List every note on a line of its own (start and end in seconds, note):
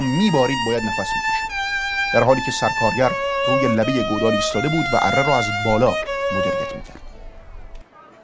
0.00 0.76 A#5
0.77 1.49 A5
1.49 2.25 G5
2.29 3.01 A5
3.01 3.77 C#5
3.82 4.52 D#5
4.52 5.86 F5
5.86 6.05 D#5
6.05 6.81 C#5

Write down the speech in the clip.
میبارید باید نفس می‌کشید. در حالی که سرکارگر روی لبه گودال ایستاده بود و اره را از بالا مدیریت می‌کرد.